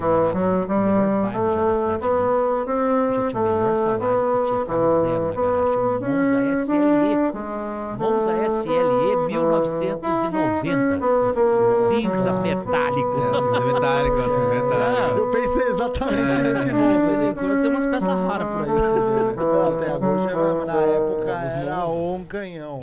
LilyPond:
\new Staff \with { instrumentName = "bassoon" } { \time 4/4 \tempo 4 = 90 e8 fis8 g4 a4 b4 | c'4 a4 b4 e4 | b4 cis'4 d'4 gis4 | a4 b4 e4 e'8 dis'8 |
cis'8 b8 ais4 fis4 b4~ | b1 | cis'4 d'4 cis'4 fis8 gis8 | a4 e4 fis8 e8 dis4 | }